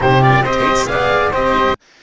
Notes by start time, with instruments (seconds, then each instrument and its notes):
0.00 double bass C3, cello D#4, flute G4, oboe C5
0.21 cello F4, oboe D5
0.42 double bass C4, cello G4, flute C5, oboe D#5
0.86 double bass B3, cello G#4, flute D5, oboe F5
1.32 double bass C4, cello G4, flute C5, oboe D#5